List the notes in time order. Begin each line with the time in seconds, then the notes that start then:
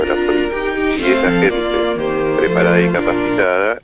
0.00 D4 F4 A#4 A#5
0.49 D#4 G4 G5
0.74 D#4 G4
0.99 A3 C4 C5 F5
1.24 F3 A4
1.47 A#3 F4 D5
1.95 D#3 G4 C5
2.46 F3 A3 F4
2.95 A#2 D4 A#4